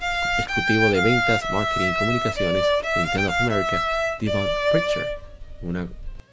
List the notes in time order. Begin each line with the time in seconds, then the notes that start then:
0.00 F5
0.48 G5
0.94 F5
1.41 E5
2.35 D5
2.83 E5
3.06 F5
3.17 G5
3.28 F5
3.50 E5
4.26 D5